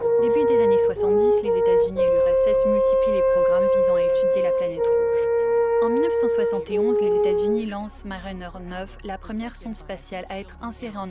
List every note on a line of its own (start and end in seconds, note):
0.00 0.95 A#4
0.96 1.44 G#4
1.44 1.92 A#4
1.95 4.77 C5
4.77 6.67 A#4
6.68 7.63 G#4